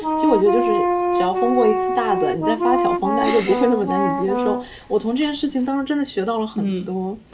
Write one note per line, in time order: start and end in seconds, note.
0.00 0.42 D#4
0.42 1.27 F4
1.29 2.36 F#4
2.37 2.56 D#4
2.56 2.99 F4
2.99 3.41 C#4
3.44 3.83 B3
3.83 4.24 C#4
4.24 4.67 B3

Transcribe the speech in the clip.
其实我觉得就是。只要封过一次大的，你再发小疯，大家就不会那么难以接受。我从这件事情当中真的学到了很多。